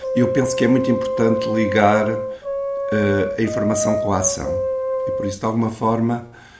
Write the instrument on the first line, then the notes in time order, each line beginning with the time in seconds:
horn
0.00 C5
2.42 C#5
3.43 D#5
4.14 C#5
4.42 C5